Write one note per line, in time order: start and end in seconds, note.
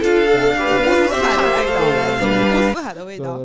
0.00 1.11 D4
0.00 0.25 F4
0.00 0.55 A4
0.00 1.09 F5
0.25 0.52 A4
0.57 0.84 G4
0.57 1.12 B4
0.85 1.09 F4
1.09 1.38 C4
1.09 1.63 G4
1.09 2.21 C5
1.09 1.64 E5
1.40 1.64 A#3
1.64 2.18 A3
1.64 2.18 A4
1.64 2.74 F5
2.18 2.74 G3
2.18 2.73 D4
2.18 2.74 B4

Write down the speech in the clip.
家家五湖四海的味道，来自五湖四海的味道对对，。